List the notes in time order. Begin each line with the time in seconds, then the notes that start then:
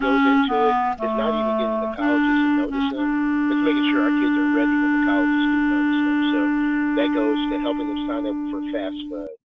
0.00 C#4
0.47 B3
0.98 A3
1.98 D4
2.68 C#4
2.93 D4